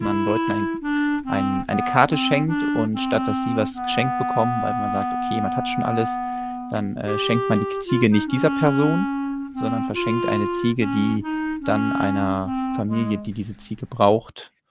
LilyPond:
\new Staff \with { instrumentName = "clarinet" } { \time 4/4 \tempo 4 = 145 e'2 d'4 c'4 | b4 c'4 d'4 c'4~ | c'4 b2.~ | b1~ |
b4 g'2 f'8 dis'8 | cis'2. c'4 | f'2 cis'4 dis'4 | cis'2 c'4 gis4 | }